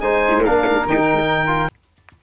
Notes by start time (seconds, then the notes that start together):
0.00 G#3 D#4 C5 G#5
0.43 A#3 D4 A#4 F5
0.85 D#3 D#4 G5
1.46 F4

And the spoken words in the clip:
y no estar metidos en eso.